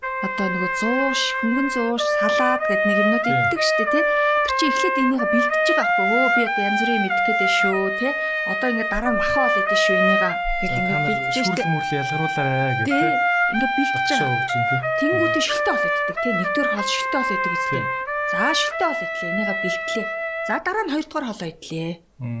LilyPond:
\new Staff \with { instrumentName = "trumpet" } { \time 4/4 \tempo 4 = 93 c''2. d''4 | dis''4 f''8 dis''8 d''4 c''4 | d''8 dis''8 f''4 g''4 f''4 | dis''2 d''4 dis''4 |
f''2 g''2 | f''4 g''4. f''8 dis''4 | d''4 e''8 d''8 c''2 | d''4 e''2. | }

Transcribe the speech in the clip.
одоо нөгөө 100 хөнгөн 100 салаад гэд нэг юмнууд иддэг штэ тий. Тэр чи эхлээд энийгээ бэлдэж байгаа байхгүй өө би одоо янз бүрийн мэдэх гээд шүү тий. Одоо ингээд дараа нь маха ол идэж шүү энийгээ гэд ингээд бэлдэж штэ. шүүрл мөрлө ялгаруулаарай гэх Тий. Ингээд бэлдэж байгаа. Тэнгүүтээ шүлтээ ол иддэг тий. Нэгдүгээр хоол шүлтээ ол иддэг үстэй. За шүлтээ ол идлээ. Энийгээ бэлтлээ. За дараа нь хоёрдугаар хоолоо идлээ.